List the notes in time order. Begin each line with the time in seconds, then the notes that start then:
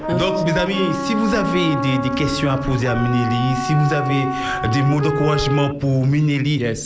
0.00 D#4
0.69 C#4
2.86 F#4
4.99 G#4